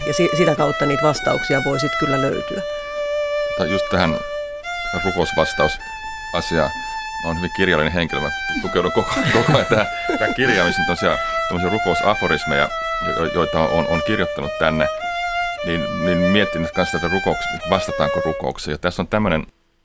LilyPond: \new Staff \with { instrumentName = "violin" } { \time 4/4 \tempo 4 = 104 d''4 e''4 fis''4 e''4 | d''1 | f''4 g''4 a''2~ | a''2 g''4 e''4~ |
e''4 f''4 g''4 e''4 | f''4 g''8 f''8 e''4 d''4~ | d''4 dis''4 f''4 d''4~ | d''4 g''4 f''8 dis''8 cis''4 | }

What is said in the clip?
Ja si- sitä kautta niitä vastauksia voi sitten kyllä löytyä. Tota, just tähän rukousvastausasiaan. Mä oon hyvin kirjallinen henkilö, mä tukeudun koko, koko ajan tähän, tähän kirjaan, missä on tämmöisiä, rukousaforismeja, jo, joita on, on kirjoittanut tänne, niin, niin miettinyt myös tätä rukouks, vastataanko rukoukseen. Ja tässä on tämmöinen